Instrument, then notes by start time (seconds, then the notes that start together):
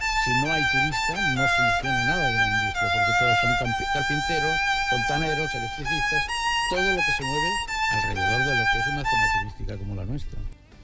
violin
0.00 A5
0.45 G5
0.91 A5
1.15 G5
1.36 F5
1.83 G5
2.74 F5
3.64 G5
5.84 G#5
6.28 A#5
6.75 G5
6.97 G#5
7.21 A#5
7.67 A5
8.15 G5
9.03 A5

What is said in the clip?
Si no hay turista, no funciona nada de la industria, porque todos son carpinteros, fontaneros, electricistas, todo lo que se mueve alrededor de lo que es una zona turística como la nuestra.